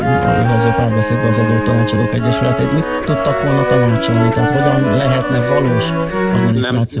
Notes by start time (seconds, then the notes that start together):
0.00 C#4 F4 G#4 F5
0.24 C4 D#4
0.43 A#3 C#4 A#4 G5
0.87 G#3 D#4 C5 G#5
2.17 C#4 G#4 E5
2.62 E4 C#5
2.79 B3 D#4
3.03 A#3 C#4 C#5 E5
3.29 F#4
3.46 B3 B4 D5
3.88 C#4 E4 E5
4.14 A4
4.34 D4 F#5
4.55 B3 D5
4.79 G#3 B4 E5
5.00 A#3 C#4 C#5
5.20 B3 D4 D5
5.43 F#4 B4
5.67 E3 G4 C#5
5.87 C#4
6.08 F#3 F#4 A#4
6.31 E4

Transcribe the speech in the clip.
a övező párbeszédbe az adó tanácsadók egyesületét. Mit tudtak volna tanácsolni? Tehát hogyan lehetne valós adminisztráció?